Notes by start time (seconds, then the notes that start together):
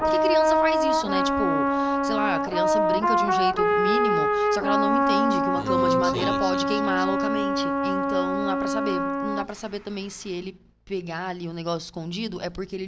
0.00 D#4
1.05 C#4
2.50 D#4
3.02 F4
3.27 F#4
3.56 G#4
4.61 C#4
5.64 C4
6.19 C#4